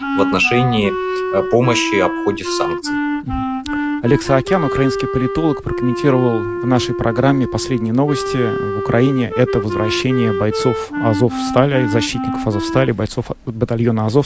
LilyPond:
\new Staff \with { instrumentName = "clarinet" } { \time 4/4 \tempo 4 = 149 cis'4 b4 fis'2 | e'2 f'4 d'4 | c'4 d'4 e'8 f'8 g'4~ | g'2 f'2~ |
f'1 | g'2. a'8 g'8 | f'4 g'4 a'4 d'4 | c'4 d'4 c'4 e'4 | }